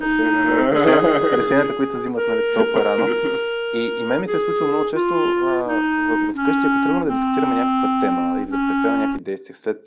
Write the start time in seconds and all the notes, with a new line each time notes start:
0.00 D#4
0.70 G#4
2.15 A#4
4.25 G#4
4.93 F4
5.64 D#4
6.33 C#4
7.05 C4
8.47 C#4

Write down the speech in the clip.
Беше. решенията, които се взимат нали, толкова рано. И, и мен ми се е случило много често а, в, в къщи, ако тръгваме да дискутираме някаква тема или да предприемаме някакви действия след,